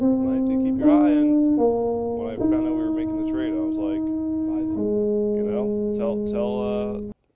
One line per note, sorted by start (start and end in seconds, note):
0.00 0.79 C4
0.81 1.57 D4
1.57 2.36 A#3
2.39 4.75 D#4
4.75 7.12 G#3